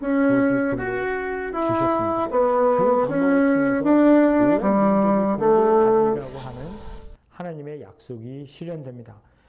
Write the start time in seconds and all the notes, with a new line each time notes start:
0.00 C#4
0.77 F#4
1.52 E4
2.30 B3
3.08 C#4
3.83 D4
4.61 G3
5.39 A3